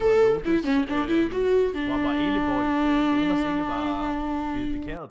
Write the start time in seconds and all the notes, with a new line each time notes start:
0.00 A4
0.44 E4
0.63 C#4
0.89 D4
1.08 E4
1.31 F#4
1.74 D4